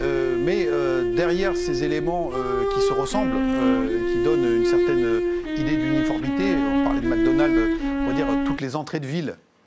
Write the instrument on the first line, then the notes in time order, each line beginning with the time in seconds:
viola
0.00 F4
2.31 G4
3.11 C4
3.87 F4
5.44 D#4
6.23 C#4
7.03 E4
7.79 C#4